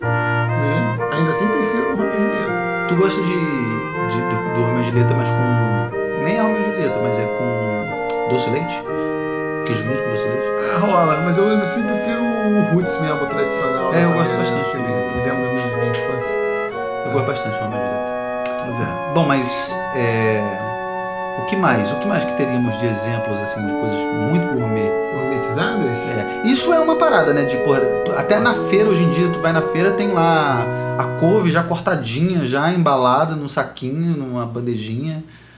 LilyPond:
<<
  \new Staff \with { instrumentName = "trumpet" } { \time 4/4 \tempo 4 = 61 ais'8 c''8 d''4 dis''8 f''8 c''4~ | c''4 ais'4 dis''4 f''4~ | f''4 dis''2 f''8 fis''8 | gis''4 fis''8 e''8 dis''8 e''8 dis''4~ |
dis''8 e''8 fis''4 gis''2 | a''2 gis''2 | fis''4 e''4 fis''4 dis''4~ | dis''4 cis''4. b'4. | }
  \new Staff \with { instrumentName = "horn" } { \time 4/4 f'4 ais'2. | a'4 f'4 ais'4 c''4 | ais'2 c''4 cis''4 | dis''4 cis''8 b'8 ais'4 b'4~ |
b'4 cis''4 dis''4 cis''4~ | cis''2 d''4 cis''4 | a'4. g'8 fis'2 | gis'2 fis'2 | }
  \new Staff \with { instrumentName = "trombone" } { \time 4/4 d'8 dis'8 f'4 g'2 | f'8 dis'8 d'4 dis'2 | d'4 g'4 gis'2~ | gis'4 cis'4 fis'2 |
gis'4 fis'2 f'4 | fis'2. e'4 | d'4 cis'2 b4~ | b2 ais4 dis'4 | }
  \new Staff \with { instrumentName = "tuba" } { \time 4/4 ais,4 ais8 a8 g8 f8 dis4 | f4 ais,4 g4 gis4 | ais4 dis4 gis4 cis'4 | b4 ais8 gis8 fis4 b4 |
ais8 gis8 ais4 b4 cis'4 | fis2 b4 cis'4 | d'4 a4 ais4 b8 ais8 | gis8 fis8 e4 fis4 b,4 | }
>>